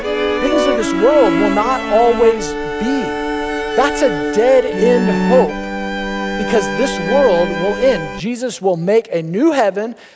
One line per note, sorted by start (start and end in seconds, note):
0.00 0.78 B3
0.00 0.81 D4
0.00 0.41 G#4
0.00 0.80 D5
0.43 0.79 F#4
0.79 1.58 C#4
0.79 2.36 C#4
0.79 1.57 E4
0.79 2.36 E5
1.58 2.36 A3
1.58 5.47 A4
2.36 4.69 D4
2.36 8.20 D4
2.36 4.71 F#5
4.71 5.46 F#3
4.71 5.48 A5
5.46 8.19 G3
5.46 8.20 B4
5.46 8.20 G5